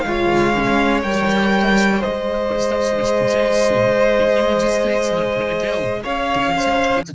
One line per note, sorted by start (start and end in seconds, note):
0.00 1.03 G#3
0.00 1.00 F5
0.06 0.54 F4
0.06 2.00 C#5
0.54 1.04 C#4
1.02 2.03 G3
1.02 2.03 A#4
1.02 2.02 G5
2.00 6.04 G#3
2.00 7.03 G#4
2.00 6.00 C5
2.00 6.02 D#5
6.03 7.03 C#4
6.03 6.53 C#5
6.03 7.03 F5
6.56 7.03 C5